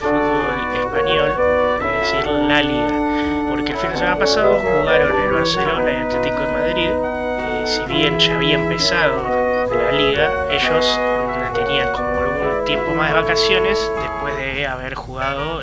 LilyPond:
<<
  \new Staff \with { instrumentName = "trumpet" } { \time 4/4 \tempo 4 = 133 d''2 cis''4 d''4 | e''4 fis''2.~ | fis''4.~ fis''16 e''4 d''4 cis''16~ | cis''8. b'2~ b'8. fis''8~ |
fis''4. e''2~ e''8~ | e''8 dis''4 e''4 fis''8. e''16 dis''8~ | dis''4 e''8 fis''4 d''4. | e''4 cis''2. | }
  \new Staff \with { instrumentName = "horn" } { \time 4/4 a'4 b'4 cis''4 b'4 | a'1~ | a'8. d''4. cis''4 b'8.~ | b'16 ais'8 b'2.~ b'16~ |
b'8 a'4 gis'2 ais'8~ | ais'8 b'2 cis''4 b'8~ | b'4. cis''4 b'4.~ | b'4 a'2. | }
  \new Staff \with { instrumentName = "trombone" } { \time 4/4 fis'1 | e'4 d'2.~ | d'16 e'8 d'8 cis'8 b8 ais8 b8 d'8 g'16~ | g'16 fis'16 e'16 dis'2.~ dis'16~ |
dis'4. e'2~ e'8~ | e'8 fis'4 gis'4 fis'4.~ | fis'2.~ fis'8 e'8~ | e'1 | }
  \new Staff \with { instrumentName = "tuba" } { \time 4/4 d'4 b4 ais4 b4 | cis'4 d'2.~ | d'16 cis'8 b8 a8 g8 fis8 b8 g8 e16~ | e16 fis8 b2.~ b16~ |
b4. e2 cis'8~ | cis'8 b4 ais8 gis8 ais4 b8~ | b4. ais4 b4 gis8~ | gis8 e8 a2. | }
>>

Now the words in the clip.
fútbol español, es decir, la liga. Porque el fin de semana pasado jugaron el Barcelona y Atlético de Madrid, eh, si bien ya había empezado la liga, ellos tenían como algún tiempo más de vacaciones después de haber jugado